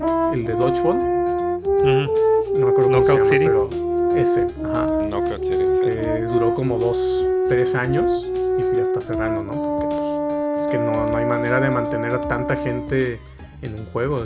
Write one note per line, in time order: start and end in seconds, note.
0.00 0.41 E4
0.43 1.62 F4
1.62 2.03 G4
2.04 2.45 A4
2.45 3.69 G4
3.70 4.52 F4
4.56 5.12 D#4
5.12 5.32 F4
5.37 5.97 F#4
5.97 6.17 D#4
6.17 6.58 F4
6.59 7.82 F#4
7.83 8.21 F4
8.21 9.03 F#4
9.04 9.45 E4
9.45 13.15 D4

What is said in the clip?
el de Dodgeball. No me acuerdo cómo se llama, pero ese, ajá. Knockout City. Que duró como dos, tres años y ya está cerrando, ¿no? Porque pues es que no, no hay manera de mantener a tanta gente en un juego.